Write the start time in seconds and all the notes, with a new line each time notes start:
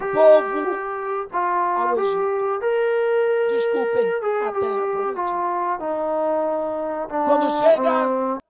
0.00 G4
1.32 F4
1.96 G4
2.61 A#4
4.22 G#4
4.53 G4
5.15 F4
5.79 D#4
7.09 D4
7.75 C4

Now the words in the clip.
povo ao Egito. Desculpem, a terra prometida. Quando chega,